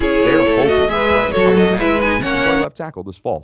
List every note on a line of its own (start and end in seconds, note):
0.00 0.21 C#4
0.00 0.66 E4
0.00 0.43 G#4
0.00 0.68 C#5
0.22 0.44 B3
0.44 0.88 A3
0.44 0.88 A4
0.66 0.87 F#4
0.66 0.89 D#5
0.87 1.32 G#3
0.87 1.32 G#4
0.87 1.32 B4
0.87 1.31 E5
1.31 1.77 F#3
1.31 1.79 F#4
1.31 1.77 A4
1.31 1.53 C#5
1.56 1.78 D#5
1.77 2.22 G#3
1.77 2.02 E4
1.77 2.22 B4
1.77 2.01 E5
2.01 2.20 D#4
2.01 2.22 G#5
2.20 2.65 A#3
2.20 2.64 C#4
2.20 2.65 C#5
2.20 2.65 F#5